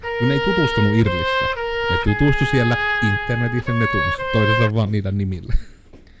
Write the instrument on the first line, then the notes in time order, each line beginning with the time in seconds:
oboe
0.03 A#4
1.05 C5
1.56 A#4
2.06 G#4
3.66 C#5
4.18 C5